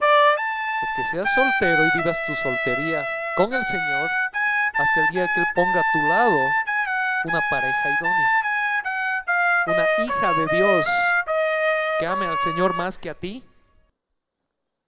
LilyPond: \new Staff \with { instrumentName = "trumpet" } { \time 4/4 \tempo 4 = 149 d''4 a''2 g''4 | fis''4 e''2.~ | e''8. fis''2 gis''4 a''16~ | a''8. gis''4 a''2~ a''16~ |
a''8 gis''8 fis''4 gis''2 | a''4 gis''4 fis''4 f''4 | dis''4 cis''4 dis''4 f''4 | dis''2 cis''2 | }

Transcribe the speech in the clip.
es que seas soltero y vivas tu soltería con el Señor hasta el día que Él ponga a tu lado una pareja idónea, una hija de Dios que ame al Señor más que a ti